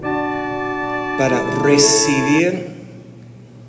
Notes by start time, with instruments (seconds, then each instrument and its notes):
0.00 tuba D4, saxophone F#4, trumpet D5 A5
1.21 tuba G3, saxophone E4
1.80 tuba A3, trumpet C#5